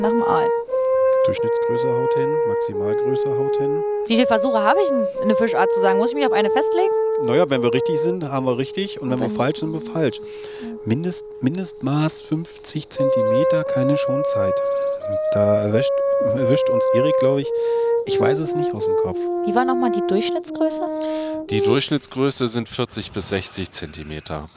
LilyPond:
\new Staff \with { instrumentName = "horn" } { \time 4/4 \tempo 4 = 88 ais'4 c''4 ais'2 | gis'2 cis''4. c''8 | ais'4 a'2 ais'4 | gis'1~ |
gis'2. c''4 | cis''2 dis''4 cis''4 | c''4. ais'4 g'8 f'8 a'8 | f'2 dis'4. g'8 | }